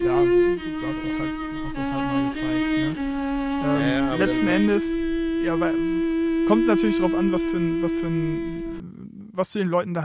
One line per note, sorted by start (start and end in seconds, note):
0.00 0.57 F4
0.57 1.74 D#4
1.74 2.33 C#4
2.35 2.94 D#4
2.96 4.12 C#4
4.12 4.71 D#4
4.73 8.80 E4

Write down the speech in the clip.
Ja, gut, du hast das halt, hast das halt mal gezeigt, ne? Ähm, Ja, ja, aber letzten dann- Endes, ja, weil, kommt natürlich drauf an, was für ein, was für ein, was du den Leuten da